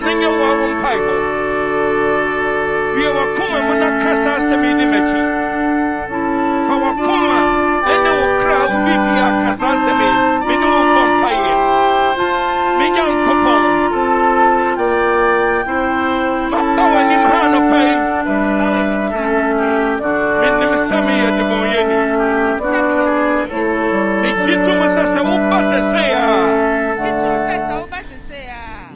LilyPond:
<<
  \new Staff \with { instrumentName = "flute" } { \time 4/4 \tempo 4 = 69 cis''4 d''2. | e''4 fis''2 a''4~ | a''4 g''2 a''4 | ais''4 g''4 a''4 ais''4 |
a''4 g''2 a''8 g''8 | fis''4 e''2 d''4 | e''2 d''4 cis''4 | d''4 e''2 fis''4 | }
  \new Staff \with { instrumentName = "oboe" } { \time 4/4 a'1~ | a'1 | d''2 b'4 c''4 | d''4 c''2 d''4 |
a'4 d''4 c''4 a'4~ | a'4 b'4 a'8 g'8 fis'4 | b'4 a'8 g'8 fis'8 gis'8 a'4~ | a'4 b'4 a'2 | }
  \new Staff \with { instrumentName = "clarinet" } { \time 4/4 e'4 fis'2. | cis'4 d'2 e'4 | f'4 g'4 d'4 dis'4 | f'4 g'4 f'2~ |
f'2 e'2 | d'2 cis'4 d'4~ | d'4 cis'4 d'4 e'4 | d'2 cis'4 a4 | }
  \new Staff \with { instrumentName = "bassoon" } { \time 4/4 a4 d2. | a4 d'2 cis'4 | d'4 b4 g4 c'4 | d'4 e'4 f'4 d'4 |
c'4 ais4 c'4 cis'4 | d'4 g4 a4 d4 | g4 a4 b4 a8 g8 | fis4 g4 a4 d4 | }
>>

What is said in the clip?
no nyɛ wo a wo mpaebɔ. Bie wakoma mu na ka saa asɛm yi di m'akyi. Fa wakoma ɛne wo kra wo biribia ka saa asɛm yi me ne wo bɔ nyankopɔn. Maba w'anim ha anɔpa yi. maba w'anim ha anɔpɛ yi Menim sɛ meyɛ debɔnyɛni. menim sɛ meyɛ debɔnyɛni megye to mu sɛ sɛ woba sɛsɛe a megye tom sɛ sɛ woba sesei a